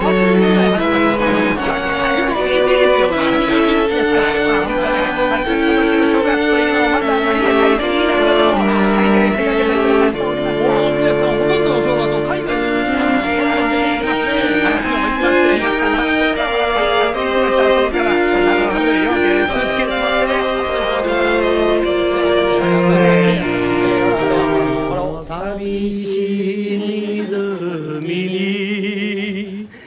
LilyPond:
<<
  \new Staff \with { instrumentName = "violin" } { \time 4/4 \tempo 4 = 77 cis''8 dis''8 e''8 gis''8 fis''4 d''4 | e''4 fis''4 g''2 | fis''4 e''4 d''4 e''4~ | e''4 d''2. |
f''2 g''4 gis''4 | g''4 f''4 dis''4 f''4 | g''4. f''8 dis''4 f''8 dis''8 | d''4 c''4 ais'2 | }
  \new Staff \with { instrumentName = "violin" } { \time 4/4 a'4 b'4 cis''4 b'4~ | b'8 a'4. b'4 a'4~ | a'4. g'8 f'4 ais'4 | a'8 g'8 f'2.~ |
f'4 ais'2 c''4 | ais'8 dis''8 d''4 c''4 ais'4~ | ais'4 dis''8 d''8 c''2~ | c''8 ais'4 a'8 f'4 g'4 | }
  \new Staff \with { instrumentName = "viola" } { \time 4/4 fis'4 e'8 dis'8 cis'4 fis'4 | e'4 d'2 e'4 | d'4 cis'4 d'2 | cis'4 a2. |
ais8 c'8 d'4 dis'4. f'8 | g'16 gis'16 ais'4 gis'8 g'4 f'4 | dis'8 f'8 g'2 f'4~ | f'4.~ f'16 dis'16 d'4 dis'4 | }
  \new Staff \with { instrumentName = "cello" } { \time 4/4 fis4 gis4 ais4 b4 | cis'4 d'4 b4 cis'4 | d'4 a4 ais8 a8 g4 | a4 d2. |
d'4 ais4 dis'8 d'8 c'8 d'8 | dis'4 ais4 c'4 d'4 | dis'8 d'8 c'4. ais8 a4 | ais4 f4 ais,4 dis4 | }
>>